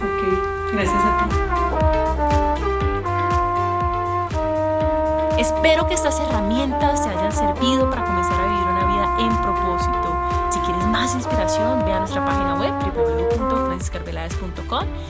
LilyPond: \new Staff \with { instrumentName = "trombone" } { \time 4/4 \tempo 4 = 139 g'2 f'4 g'8 f'8 | dis'4 d'4 g'4 f'4~ | f'2 dis'2~ | dis'2.~ dis'8 d'8~ |
d'8 dis'8 d'8 c'4 f'4.~ | f'1~ | f'2 dis'2 | cis'2 ais4 c'4 | }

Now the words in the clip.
Ok, gracias a ti. Espero que estas herramientas te hayan servido para comenzar a vivir una vida en propósito. Si quieres más inspiración, ve a nuestra página web www.franciscarvelades.com